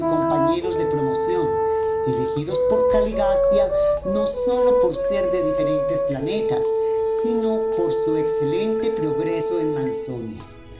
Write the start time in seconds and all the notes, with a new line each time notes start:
0.00 E4
0.61 A4
2.49 B4
3.11 C#5
3.69 D5
4.02 C#5
4.33 B4
4.93 C#5
6.18 A4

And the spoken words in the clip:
y compañeros de promoción, elegidos por Caligastia no solo por ser de diferentes planetas, sino por su excelente progreso en Manzonia.